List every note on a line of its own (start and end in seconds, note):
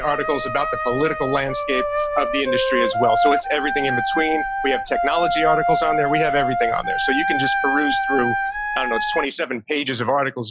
0.00 1.43 D#5
1.46 2.43 D5
2.44 2.92 C5
2.92 3.41 F5
3.43 4.87 G5
4.87 6.82 F5
6.82 8.51 G5
8.51 9.24 G#5